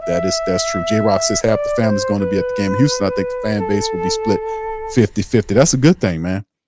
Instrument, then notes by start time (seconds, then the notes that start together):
flute
0.00 E5
1.45 D5
1.81 C5
2.18 B4
3.57 A4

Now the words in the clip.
That is that's true. J Rock says half the family's going to be at the game in Houston. I think the fan base will be split 50-50. That's a good thing, man.